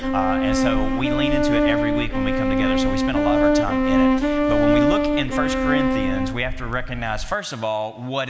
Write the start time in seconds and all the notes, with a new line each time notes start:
0.00 C4
1.02 D4
2.11 C4
3.13 D4
3.68 C4
4.21 D4
5.29 C4